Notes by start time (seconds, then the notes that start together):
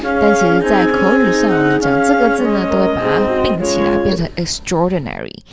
0.00 C#4 G#4 F5
0.60 C4 D#4 G#5
0.90 C#4
1.22 D#4
1.50 F#5
1.80 C#4 F5
2.38 G#3 D#5
2.69 A#4
2.99 G#2 C4 G#4
3.27 F#4
3.57 C#3 G#3 F4 C#5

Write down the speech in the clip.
但其实，在口语上，我们讲这个字呢，都会把它并起来，变成 extraordinary，